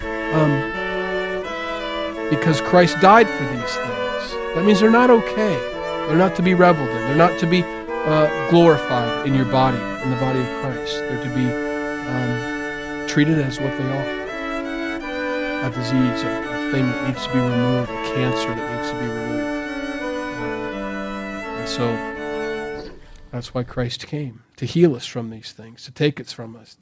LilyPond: <<
  \new Staff \with { instrumentName = "violin" } { \time 4/4 \tempo 4 = 84 cis''4 d''4 e''8 d''8 cis''4 | fis''4 e''8 d''8 cis''4 d''4~ | d''4 cis''2 b'8 cis''8 | d''4 e''2 fis''4~ |
fis''2. d''4 | e''8 fis''8 g''4 e''4 fis''4 | e''8 d''8 cis''4 fis''2~ | fis''4 e''2 fis''4 | }
  \new Staff \with { instrumentName = "oboe" } { \time 4/4 a'2 b'4 a'4~ | a'4 b'4 cis''4. b'8 | a'8 gis'8 a'2 g'4 | fis'4 b'4 a'2~ |
a'1~ | a'4 b'4 a'2 | b'4 a'2. | b'2 a'2 | }
  \new Staff \with { instrumentName = "cello" } { \time 4/4 e'4 fis'4 e'2 | d'8 cis'8 b4 fis'2 | e'1 | d'2 cis'4 d'4~ |
d'2. fis'4 | e'4 d'4 e'4 d'8 cis'8 | b4 e'4 d'2~ | d'2 cis'4 a4 | }
  \new Staff \with { instrumentName = "bassoon" } { \time 4/4 a4 fis4 gis4 a4 | d4 gis4 ais4 b4 | e4 a2 ais4 | b8 a8 g4 a4 d4~ |
d2. d'4 | cis'4 b4 cis'4 d'4 | gis4 a4 d4 d'8 cis'8 | b8 a8 g4 a4 d4 | }
>>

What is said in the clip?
um, because Christ died for these things. That means they're not okay. They're not to be reveled in. They're not to be uh, glorified in your body, in the body of Christ. They're to be um, treated as what they are a disease, a, a, thing that needs to be removed, a cancer that needs to be removed. Um, and so that's why Christ came to heal us from these things, to take it from us,